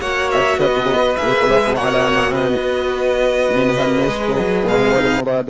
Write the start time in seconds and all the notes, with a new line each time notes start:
0.00 A#3 F#4 C#5 F#5
0.30 E5
0.57 B3 B4 D#5
1.16 A#3 G#4 E5
1.47 G#3
1.75 A#3 F#4 C#5 F#5
2.31 B3 B4 D#5
3.79 A#3
4.07 G#3 G#4
4.38 F#3
4.67 G#3 F5
4.94 D#4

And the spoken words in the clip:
الشطر يطلق على معاني منها النصف وهو المراد